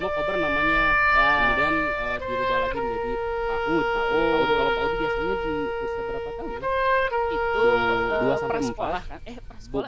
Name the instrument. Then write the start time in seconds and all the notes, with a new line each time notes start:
oboe
0.00 D5
2.20 C5
2.74 A#4
6.61 C5
7.11 A#4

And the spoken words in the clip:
mah kober namanya ya kemudian eh, dirubah lagi menjadi PAUD. PAUD. PAUD. Kalau PAUD biasanya di usia berapa tahun ya? Itu eh, dua sampai prasekolah kan? Eh, prasekolah.